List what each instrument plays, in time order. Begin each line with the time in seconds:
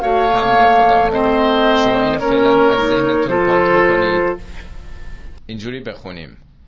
0.00 bassoon A3, clarinet F#4, oboe C#5, flute F5
0.28 clarinet A#3
1.10 clarinet C4, oboe C5, flute D#5
2.19 bassoon A#3, clarinet C#4, oboe A#4, flute C#5
2.76 clarinet D#4
3.27 bassoon F3, clarinet F4, oboe A4, flute C5